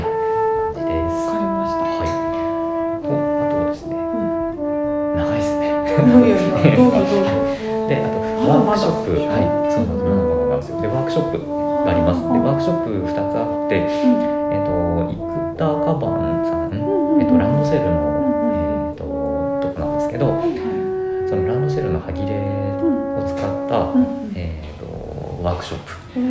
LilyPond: \new Staff \with { instrumentName = "horn" } { \time 4/4 \tempo 4 = 79 a'4 e'2. | d'4 e'4 d'2~ | d'4 cis'4 a2 | d'4 b4 e'4 d'4 |
e'4 d'2. | e'8 d'8 e'4 d'2~ | d'4 cis'4 d'8 e'8 fis'4~ | fis'4 cis'2. | }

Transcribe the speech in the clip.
わ感じです。かりました。はい、とあとはですね。うん。長いですね。いやいやどうぞどうぞ。であとワークショップ。はい。そうなんです、まだまだなんですよ。でワークショップがあります。でワークショップ2つあってうん。えっと、生田カバンさん、えっと、ランドセルの、えっととこなんですけど、はいはい。そのランドセルの端切れうん。を使った、えー、とワークショッ